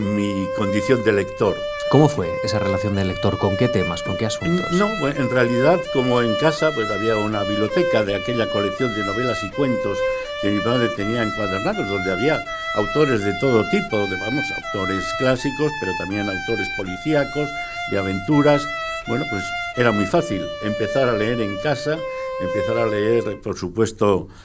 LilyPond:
\new Staff \with { instrumentName = "violin" } { \time 4/4 \tempo 4 = 82 c''2 d''4 c''4 | d''2 e''4 c''4 | d''4 e''4 d''8 c''8 d''4 | e''4 c''4 d''4 e''4 |
f''4 e''4 f''4 g''4 | e''4 a''4 g''4 f''4~ | f''4 e''4 f''4 e''8 d''8~ | d''2 c''2 | }